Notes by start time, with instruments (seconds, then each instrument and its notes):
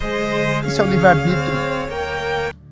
0.00 cello G#3, viola G#4, violin C5 D#5
0.61 cello C#4, violin C#5 F5
1.27 cello C4
1.88 cello A#3, viola A#4, violin G5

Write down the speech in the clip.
Esse é o livre-arbítrio.